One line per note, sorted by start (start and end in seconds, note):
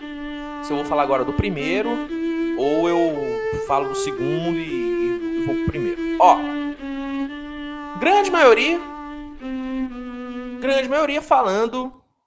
0.00 1.57 D4
1.57 1.82 C4
1.82 2.08 D4
2.08 2.61 E4
2.62 2.85 A4
2.85 3.11 A#4
3.14 3.66 A4
3.66 4.16 G4
4.16 4.41 F4
4.41 4.67 E4
4.69 5.20 F4
5.20 5.72 E4
5.73 5.97 F4
5.97 6.22 E4
6.22 6.74 D4
6.79 7.28 C#4
7.28 9.37 D4
9.40 9.89 C4
9.89 10.94 B3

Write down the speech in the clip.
se eu vou falar agora do primeiro ou eu falo do segundo e, e vou pro primeiro. Ó, grande maioria, grande maioria falando